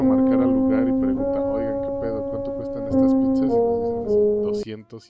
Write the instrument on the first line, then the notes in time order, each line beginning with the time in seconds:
tuba
0.00 C4
1.16 C#4
2.90 C4
3.48 A#3
4.04 G#3